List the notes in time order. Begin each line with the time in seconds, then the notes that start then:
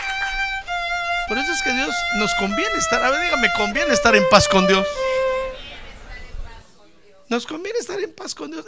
0.00 G5
0.67 F5
1.27 G5
1.86 F5
2.49 E5
3.10 F5
3.74 D5
4.06 C5
4.34 D5
4.95 C5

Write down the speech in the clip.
Por eso es que Dios nos conviene estar, a ver, dígame, conviene estar en paz con Dios. Nos conviene estar en paz con Dios.